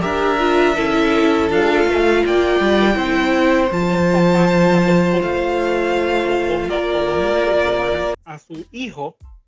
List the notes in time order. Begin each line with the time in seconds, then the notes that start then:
0.00 D4 G4 A#4 E5
0.39 F4
0.75 C#4 E4 A4
1.49 D4 F4 F5
1.85 A3
2.25 A#3 D5 G5
2.60 G3
2.94 C4 E4 C5
3.71 F3 F4 A5
5.21 A3 F5
6.68 A#3 A#4 D5